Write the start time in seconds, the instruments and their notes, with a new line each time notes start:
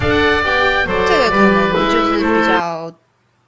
0.00 double bass D4, viola A4, oboe D5 F#5
0.43 double bass B3, viola G4, oboe G5
0.86 double bass F#3, viola A4, oboe C5 D5
1.30 double bass G3, viola G4, oboe B4
1.75 double bass G#3, viola E4, oboe E5
2.19 double bass A3, oboe A4 C5